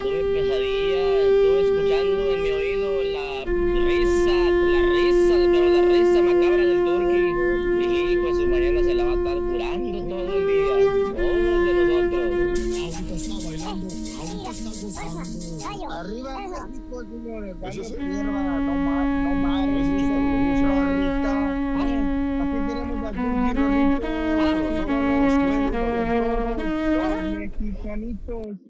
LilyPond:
\new Staff \with { instrumentName = "viola" } { \time 4/4 \tempo 4 = 70 g'1 | f'1~ | f'1 | g'4 f'2 dis'4~ |
dis'1~ | dis'4 cis'2.~ | cis'2. b8 cis'8 | dis'4 cis'4 ais4 dis'4 | }